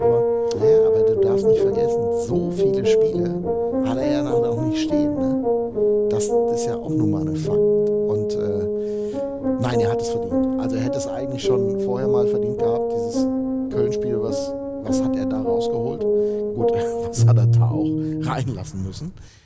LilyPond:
\new Staff \with { instrumentName = "tuba" } { \time 4/4 \tempo 4 = 105 ais4 a4 g8 a16 g16 ais4 | f8 g8 a8 f8 ais8 c'8 d'8 ais8 | dis'8 d'8 c'8 ais8 gis4 ais4 | dis4 gis2. |
cis'8 c'8 ais4 c'4 cis'4 | g4 gis4 ais4 c'4 | gis4 cis'4 c'4 ais4 | gis4 ais4 ais,4 dis4 | }